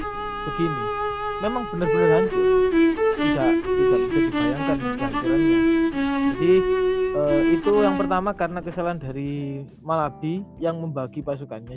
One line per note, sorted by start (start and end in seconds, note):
0.00 1.82 G#4
1.83 2.29 A4
2.31 2.71 F#4
2.71 2.94 E4
2.96 3.17 A4
3.17 3.39 D4
3.40 3.62 E4
3.64 4.09 F#4
4.11 4.32 E4
4.32 4.54 D4
4.56 4.79 C#4
4.80 4.98 B3
4.98 5.10 C#4
5.12 5.23 D4
5.23 5.92 E4
5.92 6.33 C#4
6.33 7.24 F#4
7.29 7.63 E4
7.63 7.72 D4
7.72 8.18 C#4